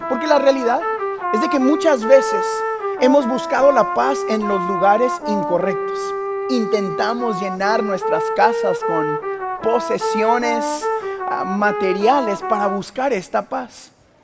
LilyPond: \new Staff \with { instrumentName = "trombone" } { \time 4/4 \tempo 4 = 150 e'2 a'8 g'8 f'4 | g'4 a'2 g'8 d'8 | e'4 f'4 g'4 f'4~ | f'4 d'4 g'2~ |
g'2 fis'4 g'4 | a'4 ais'4 a'4 g'8 fis'8 | e'4 a'4 d'4 a'8 g'8 | fis'4 gis'4 e'4 fis'4 | }